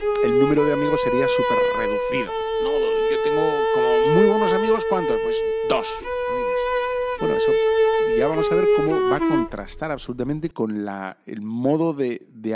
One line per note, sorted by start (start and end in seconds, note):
0.00 0.57 G#4
0.57 2.26 B4
2.26 6.01 A4
6.03 7.18 B4
7.18 8.33 A4
8.34 8.90 G#4
8.90 9.19 F#4
9.19 9.48 E4